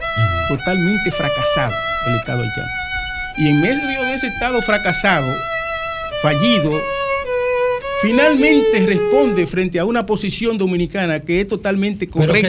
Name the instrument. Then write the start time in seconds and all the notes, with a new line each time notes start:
violin
0.00 E5
0.58 F#5
1.11 D5
1.69 E5
2.25 F#5
3.34 G5
4.49 F#5
5.05 E5
6.11 D5
6.71 C#5
7.24 B4
7.81 C#5
8.09 B4
8.37 A4
8.92 G#4